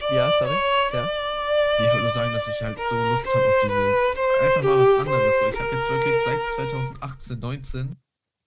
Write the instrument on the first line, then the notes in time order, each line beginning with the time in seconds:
violin
0.00 D5
0.45 C#5
0.91 D5
2.77 A#4
3.25 C5
3.69 B4
4.15 C5
4.61 G4
5.06 C5
5.54 A#4